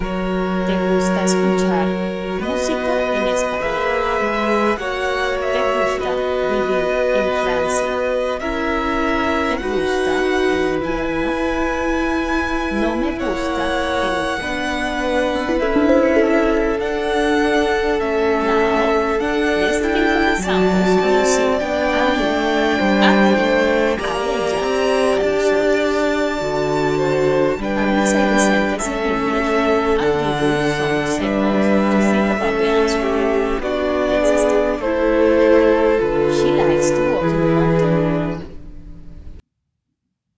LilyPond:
<<
  \new Staff \with { instrumentName = "violin" } { \time 4/4 \tempo 4 = 50 cis''2 dis''4 e''4 | fis''8 e''8 dis''2 e''4 | fis''4 gis''2 fis''4~ | fis''4 e''4 fis''4 e''4 |
fis''8 g''8 a''4 g''2 | ais''4 a''2 g''4 | e''4 fis''4 e''2 | d''4 c''4 b'2 | }
  \new Staff \with { instrumentName = "violin" } { \time 4/4 ais'2 b'2 | cis''4 b'2 ais'4 | b'2. cis''4 | b'4. a'2~ a'8~ |
a'4 d''2 c''4 | d''2~ d''8 c''8 b'4 | a'2 b'4 a'8 g'8 | fis'8 gis'8 a'2 gis'4 | }
  \new Staff \with { instrumentName = "viola" } { \time 4/4 fis'2. gis'4 | fis'2. e'4 | fis'4 e'2. | d'4 e'4 d'4 cis'4 |
d'8 e'8 fis'4 d'2 | g'2 fis'4 d'4 | cis'4 d'2 cis'4 | d'4 e'4 f'4 e'8 d'8 | }
  \new Staff \with { instrumentName = "cello" } { \time 4/4 fis2 b4 ais8 gis8 | ais4 b2 cis'4 | dis'4 e'2 ais4 | b4 cis'4 d'4 a4 |
d'4 fis8 c'8 b8 a8 g8 a8 | ais8 c'8 d'4 d4 g4 | a4 d4 g4 a4 | b4 a4 d4 e4 | }
>>